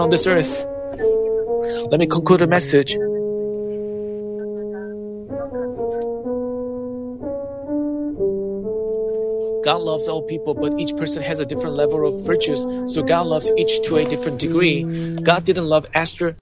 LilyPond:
\new Staff \with { instrumentName = "tuba" } { \time 4/4 \tempo 4 = 125 ais8 c'8 cis'4 a4 ais4 | dis4 cis4 gis2~ | gis2. cis'8 b8 | ais4 b2 cis'4 |
d'4 g4 a2~ | a2 d'4~ d'16 cis'8. | b8 a8 g8 a8 b4 c'8 b8 | a4 b4 e2 | }